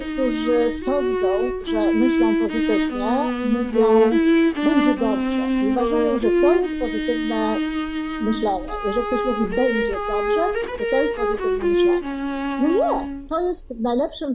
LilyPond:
\new Staff \with { instrumentName = "viola" } { \time 4/4 \tempo 4 = 145 dis'2 fis'2 | e'2 dis'4 b4~ | b4 a4 e'4 d'4 | c'2 ais4 f'4 |
dis'1~ | dis'4 gis'2 ais'4 | gis'4. ais'16 b'16 ais'4 gis'8 fis'8 | f'4 cis'2. | }